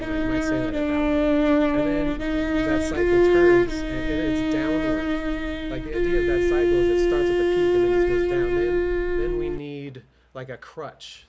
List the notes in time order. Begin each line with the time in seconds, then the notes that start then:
0.00 D#4
0.72 D4
2.19 D#4
2.96 F4
3.67 D#4
5.93 F4